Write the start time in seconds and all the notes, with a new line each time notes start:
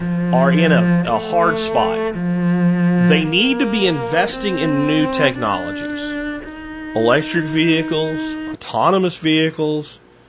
0.00 F3
1.07 A3
2.14 F3
3.22 A#3
4.31 C4
5.34 D4
6.44 D#4